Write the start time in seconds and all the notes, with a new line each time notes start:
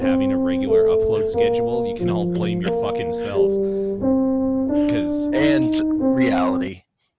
0.00 C4
0.66 A3
1.33 A#3
1.99 F3
2.65 A#3
3.33 G3
4.01 C4
4.68 D4
5.32 D#4
6.00 C4